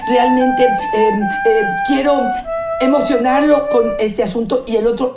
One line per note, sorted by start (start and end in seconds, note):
0.00 0.40 A5
0.40 0.78 G5
0.78 1.19 A5
1.19 2.00 G5
2.02 2.43 F#5
2.44 3.24 E5
3.24 4.05 D5